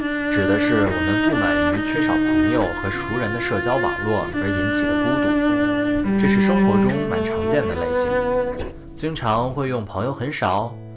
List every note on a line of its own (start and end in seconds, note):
0.00 0.86 D4
0.90 1.32 D#4
1.32 1.75 D4
1.75 2.61 D#4
2.63 4.32 F4
4.32 6.04 D4
6.04 6.89 G3
6.91 7.73 A3
7.73 8.59 B3